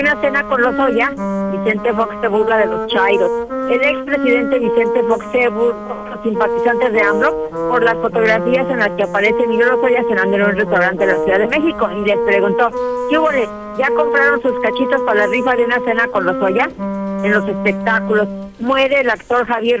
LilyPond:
\new Staff \with { instrumentName = "bassoon" } { \time 4/4 \tempo 4 = 104 gis4 cis'4 g4 gis4 | a4 ais4 c'4 cis'4 | ais4 gis2 ais4 | dis4 e4 f2 |
ais2 fis8 f8 dis4 | gis4 ais4 b4 gis4 | ais4 b2. | c'4 g2. | }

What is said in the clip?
una cena con los Oya. Vicente Fox se burla de los chairos. El expresidente Vicente Fox se burló de los simpatizantes de AMLO por las fotografías en las que aparece Emilio Lozoya cenando en un restaurante de la Ciudad de México y les preguntó, ¿qué hubo? ¿Ya compraron sus cachitos para la rifa de una cena con Lozoya? En los espectáculos muere el actor Javier